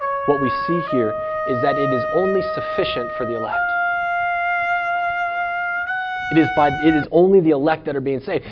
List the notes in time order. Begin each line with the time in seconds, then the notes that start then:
0.00 C#5
0.87 D#5
3.51 F5
5.87 F#5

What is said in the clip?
what we see here is that it is only sufficient for the elect. It is, by, it is only the elect that are being saved.